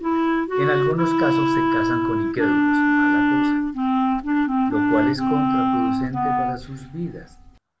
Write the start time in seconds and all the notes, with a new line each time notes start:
0.00 E4
0.47 F#4
0.94 E4
2.36 D4
3.74 C4
4.23 D4
4.47 C4
4.69 D4
5.15 C4
6.10 B3